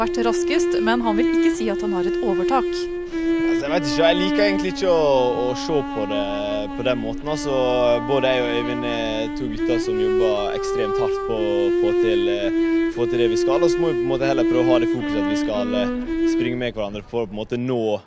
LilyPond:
\new Staff \with { instrumentName = "viola" } { \time 4/4 \tempo 4 = 116 f'2 e'4 f'4~ | f'2 e'4 d'4~ | d'4 cis'2.~ | cis'2 d'2~ |
d'2~ d'8 e'8 fis'4 | g'2 f'2 | e'4 f'2~ f'8 e'8~ | e'4 d'4 b4 e'4 | }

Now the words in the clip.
vært raskest, men han vil ikke si at han har et overtak. Altså, jeg vet ikke, jeg liker egentlig ikke å, å se på det på den måten. Altså, både jeg og Øyvind er to gutter som jobber ekstremt hardt på å få til, eh, få til det vi skal. Og så må vi på en måte heller prøve å ha det fokuset at vi skal eh, springe med hverandre for å på en måte nå,